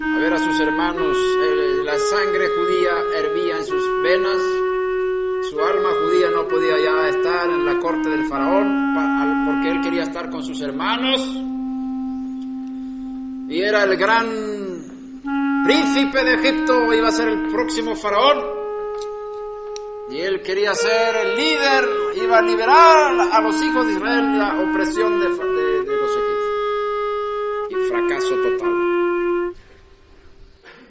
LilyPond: \new Staff \with { instrumentName = "clarinet" } { \time 4/4 \tempo 4 = 65 dis'4 fis'4 gis'2 | fis'2 gis'4 fis'4 | f'8 dis'8 cis'2 c'4~ | c'1~ |
c'8 cis'4 dis'2 gis'8~ | gis'2~ gis'8 ais'4 gis'8 | fis'16 f'16 fis'8 f'16 dis'8. cis'8 dis'8 f'8 fis'8 | gis'2 fis'16 f'16 fis'8 f'4 | }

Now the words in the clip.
a ver a sus hermanos, la sangre judía hervía en sus venas, su alma judía no podía ya estar en la corte del faraón porque él quería estar con sus hermanos y era el gran príncipe de Egipto, iba a ser el próximo faraón. Y él quería ser el líder, iba a liberar a los hijos de Israel de la opresión de, los egipcios. Y fracaso total.